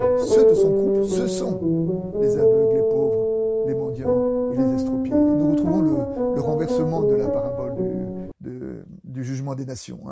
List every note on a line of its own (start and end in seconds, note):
0.00 0.25 B3
0.29 0.55 A3
0.55 1.09 G3
1.10 1.61 F#3
1.61 1.86 E3
1.86 2.13 F#3
2.13 2.37 G#3
2.37 3.98 A3
4.04 4.56 B3
4.56 5.09 C4
5.11 5.64 D4
5.65 5.91 D#4
5.91 6.16 C#4
6.16 6.43 B3
6.43 6.67 A#3
6.67 6.94 B3
6.96 7.23 G#3
7.23 7.76 C#4
7.76 8.30 F#3